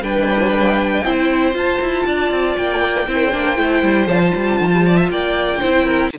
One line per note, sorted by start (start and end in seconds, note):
0.00 1.02 G3
0.00 1.04 D4
0.00 1.03 B4
0.00 1.55 G5
1.03 1.54 C4
1.03 1.52 E4
1.03 2.05 C5
1.52 3.05 F4
1.52 1.79 F4
1.52 2.56 A5
1.80 2.06 E4
2.06 2.31 D4
2.06 3.08 D5
2.31 2.56 C4
2.56 3.07 A#3
2.56 4.07 G5
3.07 3.32 C4
3.07 3.31 E4
3.07 4.86 C5
3.31 3.57 A#3
3.31 3.55 D4
3.55 3.82 A3
3.55 4.06 E4
3.82 4.07 G3
4.07 4.32 F3
4.07 5.62 F4
4.07 5.09 A5
4.35 4.60 G3
4.60 5.09 F3
4.86 4.97 D5
4.97 5.09 E5
5.09 5.60 A#3
5.09 5.60 D5
5.09 6.11 G5
5.60 6.11 C4
5.60 6.11 E4
5.60 5.84 C5
5.84 6.10 A#4